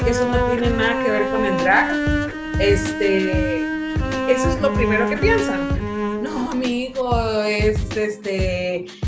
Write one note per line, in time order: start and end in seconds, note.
0.00 0.58 B3
0.60 1.71 C4
1.71 2.29 D4
2.31 3.99 D#4
3.99 4.57 C4
4.59 5.17 G#3
5.18 5.76 C#4
5.79 6.36 G#3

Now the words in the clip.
que eso no tiene nada que ver con el drag, este, eso es lo primero que piensan. No, amigo, es este,